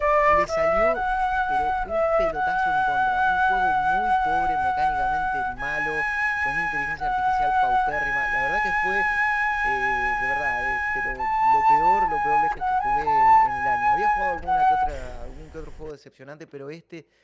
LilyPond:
\new Staff \with { instrumentName = "flute" } { \time 4/4 \tempo 4 = 129 d''4 e''4 fis''2 | e''4 fis''2.~ | fis''1 | gis''2. fis''4~ |
fis''4 gis''2.~ | gis''1 | a''2 gis''4 fis''8 gis''8 | a''4 gis''2 fis''4 | }